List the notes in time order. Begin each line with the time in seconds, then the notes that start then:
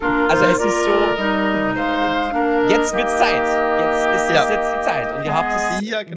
0.00 A#3 D4 F4 A#4
0.28 D#4 C5
0.58 F4 A#4 D5
0.85 A3
1.15 G3 D#4 D#5
1.74 G#3 C5 F5
2.30 A#3 D4 A#4
2.62 D#5
2.89 D#3 A#3 G4
5.22 G#3 B3 G#4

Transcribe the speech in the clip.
Also es ist so, äh, jetzt wird es Zeit. Jetzt ist, Ja. ist jetzt die Zeit. Und ihr habt es Ja, genau.